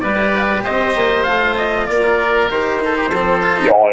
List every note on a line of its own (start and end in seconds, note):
0.00 0.65 G3
0.00 1.25 G4
0.00 0.63 B4
0.00 0.62 D5
0.63 0.95 C4
0.63 1.87 C5
0.63 1.23 D#5
0.95 1.26 A#3
1.23 1.88 A3
1.23 2.49 F4
1.23 1.54 F5
1.56 1.87 D#5
1.87 2.49 A#3
1.87 2.82 A#4
1.87 2.48 D5
2.49 3.11 D#3
2.49 2.80 G4
2.49 3.72 C5
2.80 3.11 D#4
2.80 2.96 A4
2.96 3.09 G4
3.09 3.72 F3
3.09 3.42 C4
3.09 3.71 A4
3.42 3.57 F4
3.57 3.72 D#4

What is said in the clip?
Men det, det er vel heller sjeldnere det, kanskje. Ja,